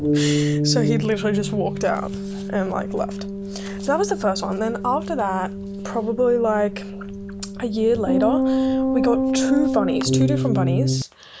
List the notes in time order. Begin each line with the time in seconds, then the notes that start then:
0.00 D3
1.00 G3
8.05 C4
10.05 C3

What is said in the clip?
So he literally just walked out and like left. So that was the first one. Then after that, probably like a year later, we got two bunnies, two different bunnies.